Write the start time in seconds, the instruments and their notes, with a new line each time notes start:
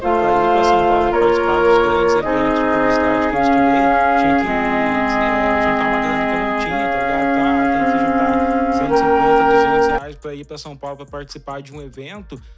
0.00 bassoon A3, clarinet F4, oboe C5, flute F5
1.11 bassoon A#3, oboe A#4, flute C#5
2.20 bassoon C4, clarinet D#4, oboe G#4, flute D#5
3.31 bassoon C#4, clarinet C#4, flute F5
4.45 bassoon G#3, clarinet C4, flute D#5
6.68 bassoon C#4, clarinet C#4, flute F5
7.78 bassoon C4
8.88 bassoon A#3, oboe A#4, flute G5